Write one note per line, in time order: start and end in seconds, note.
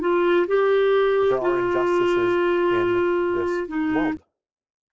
0.00 0.46 F4
0.47 1.39 G4
1.41 3.67 F4
3.67 4.13 D#4